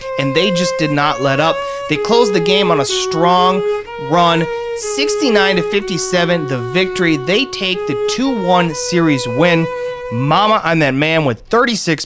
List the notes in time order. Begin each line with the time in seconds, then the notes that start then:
0.00 C5
0.97 C#5
1.93 G#4
2.89 F#4
3.36 G#4
3.85 A#4
4.81 G#4
5.80 F#4
7.72 G#4
8.23 A#4
8.69 B4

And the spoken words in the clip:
and they just did not let up. They closed the game on a strong run, 69 to 57, the victory. They take the 2 1 series win. Mama, I'm that man with 36